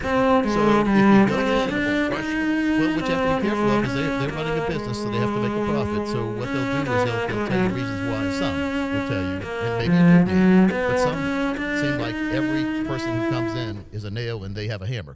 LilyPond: \new Staff \with { instrumentName = "cello" } { \time 4/4 \tempo 4 = 140 c'4 gis4 g4 c'4 | d'4 dis'2 c'4 | gis4 cis'4 ais4 gis4~ | gis2. cis'4 |
b8 ais8 gis8 fis8 cis'2~ | cis'2 ais4 f4 | fis4 b4 cis'4 d'4 | dis'2 e'2 | }